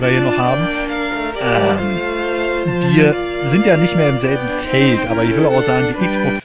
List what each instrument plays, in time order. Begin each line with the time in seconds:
0.00 cello D4, viola F4, violin D5 A5
0.44 cello A#3, viola D4, violin G5
0.88 violin A#4 F5
1.14 cello A3
1.34 cello A#3, viola G4, violin D5
1.56 cello G3
1.75 cello A3, viola F4, violin C5 F5
2.66 cello F3, violin A5
3.10 cello A#3, violin D5 F5
4.21 cello B3, violin G5
4.46 viola D4
4.63 cello C4, viola D#4, violin C5
5.07 cello C#4, viola E4, violin A#4
5.29 violin A4
5.49 viola D4, cello D4, violin F#5
5.94 cello G3, violin B4 G5